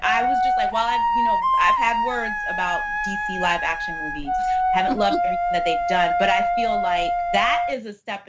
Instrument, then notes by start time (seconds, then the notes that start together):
flute
0.00 F#5
0.72 A#5
1.41 C6
1.76 A#5
2.08 G#5
4.24 F#5
4.95 F5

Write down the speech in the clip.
I was just like, well, I've, you know, I've had words about DC live action movies. I haven't loved everything that they've done, but I feel like that is a step